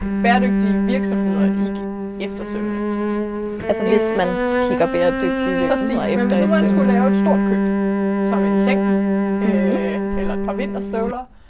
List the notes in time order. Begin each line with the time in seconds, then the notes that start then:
0.01 G3
2.39 G#3
3.61 A3
4.21 B3
4.79 C4
5.99 G3